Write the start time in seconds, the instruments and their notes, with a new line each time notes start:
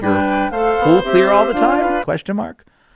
0.00 bassoon G3, clarinet D4, oboe B4, flute G5
0.50 bassoon A3, clarinet A4, oboe C5, flute F5
0.79 bassoon B3
1.03 bassoon C4, clarinet G4, flute E5
1.52 bassoon D4, clarinet F4, flute F5
1.80 oboe B4